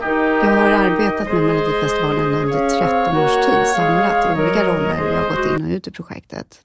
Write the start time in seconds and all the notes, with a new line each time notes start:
0.00 D#3 D#4 G4 D#5
1.24 G#3 G#4 C5
2.47 C#4 C#5 F5
2.79 C4
3.10 A#3 F#4 F#5
3.73 G#3 G#4 F5
4.34 F#3 A#4 D#5
4.96 G#3 G#4 C5
5.32 F#4